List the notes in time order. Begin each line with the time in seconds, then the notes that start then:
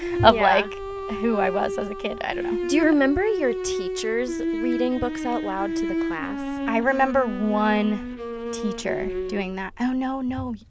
0.00 F4
0.29 G4
2.30 F4
2.97 F#4
4.27 E4
4.90 D#4
5.57 E4
6.18 C#4
6.88 B3
8.18 A#3
8.84 F#3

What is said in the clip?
of Yeah. like who I was as a kid. I don't know. Do you remember your teachers reading books out loud to the class? I remember one teacher doing that. Oh, no, no.